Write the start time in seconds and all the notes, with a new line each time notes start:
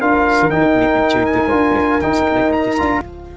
0.00 D4 F4 A#4 F5
0.50 D#4 G5
1.25 G#5
1.49 D4 F4
2.01 D#4 G5
2.52 A#5
2.78 D4 F4